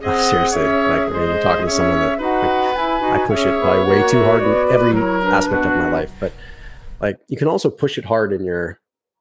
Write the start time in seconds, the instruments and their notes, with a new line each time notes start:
0.00 bassoon C4, clarinet G#4, oboe D#5, flute F#5
0.50 bassoon C#4, oboe C#5, flute E5
1.10 bassoon G#3, oboe C5, flute D#5
1.65 bassoon C#4, oboe C#5, flute E5
2.17 bassoon D#4, clarinet F#4, oboe B4, flute F#5
2.75 clarinet E4, bassoon E4, flute G#5
2.99 bassoon D#4, clarinet F#4
3.29 bassoon C#4, clarinet G#4, oboe C#5, flute E5
3.59 bassoon B3
3.83 bassoon A#3, clarinet F#4, flute F#5
4.12 flute E5
4.38 bassoon B3, flute D5
4.68 oboe B4
4.90 bassoon F#3, clarinet E4, oboe A#4, flute C#5
5.21 clarinet D4, flute B4
5.48 bassoon B2, oboe F#4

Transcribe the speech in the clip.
Seriously, like I mean, you're talking to someone that like I push it probably way too hard in every aspect of my life, but like you can also push it hard in your